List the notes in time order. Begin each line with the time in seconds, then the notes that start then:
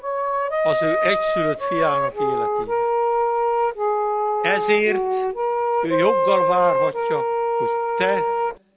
0.00 C#5
0.49 D#5
1.57 C#5
2.11 G#4
2.66 A#4
3.74 G#4
4.82 F#4
5.33 A#4
5.88 C5
6.92 A#4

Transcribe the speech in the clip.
az ő egyszülött fiának életébe. Ezért ő joggal várhatja, hogy te